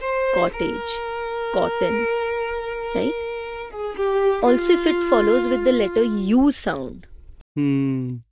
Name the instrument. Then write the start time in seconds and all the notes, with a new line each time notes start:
violin
0.00 C5
0.52 A#4
3.71 G#4
3.97 G4
4.45 F4